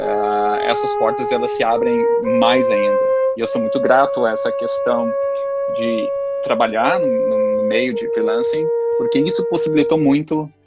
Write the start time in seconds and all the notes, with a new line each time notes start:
0.00 G#4
1.71 A#4
2.23 C5
3.40 C#5
6.80 C5
7.91 A#4